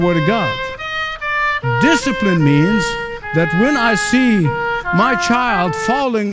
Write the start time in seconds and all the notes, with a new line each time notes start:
0.00 C5
0.78 D#5
1.20 D5
1.62 A#4
2.01 C5
2.39 A#4
3.21 G#4
4.43 A#4
4.83 F4
5.46 G4
5.64 A4